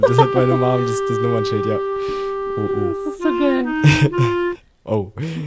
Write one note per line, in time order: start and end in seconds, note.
0.03 3.19 G4
3.19 3.63 F4
3.63 4.09 D#4
4.09 4.55 F4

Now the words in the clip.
Das hat meine Mom, das, das Nummernschild, ja. Oh, oh. Das ist so geil. Oh.